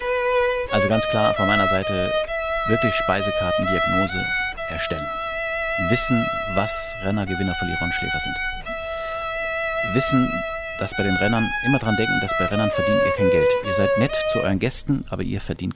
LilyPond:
\new Staff \with { instrumentName = "violin" } { \time 4/4 \tempo 4 = 132 b'4. cis''8 dis''4 e''4 | dis''4 e''2 dis''4 | e''4 fis''4 e''2~ | e''1 |
fis''2. e''4~ | e''1 | fis''4 gis''4 fis''4 e''8 dis''8 | cis''4 b'4 cis''4 dis''4 | }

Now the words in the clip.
Also ganz klar von meiner Seite wirklich Speisekartendiagnose erstellen wissen, was Renner, Gewinner, Verlierer und Schläfer sind. Wissen, dass bei den Rennern immer dran denken, dass bei Rennern verdient ihr kein Geld. Ihr seid nett zu euren Gästen, aber ihr verdient